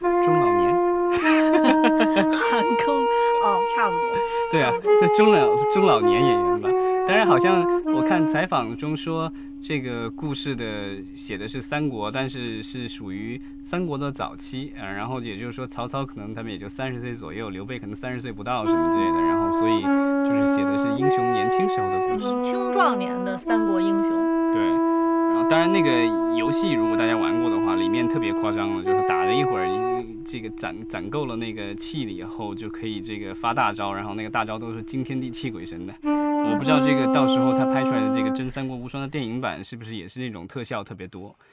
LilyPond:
\new Staff \with { instrumentName = "saxophone" } { \time 4/4 \tempo 4 = 50 f'4 dis'4 ais'2 | gis'4 f'8 fis'8 f'8 dis'8 cis'4~ | cis'1~ | cis'2.~ cis'8 e'8~ |
e'8 cis'4 fis'4 b4 e'8~ | e'1 | fis'4 e'2.~ | e'2 d'8 c'4. | }